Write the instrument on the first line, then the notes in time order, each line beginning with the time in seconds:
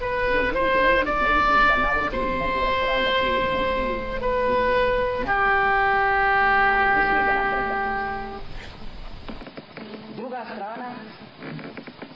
oboe
0.00 B4
0.54 C5
1.05 D5
2.12 C5
4.21 B4
5.26 G4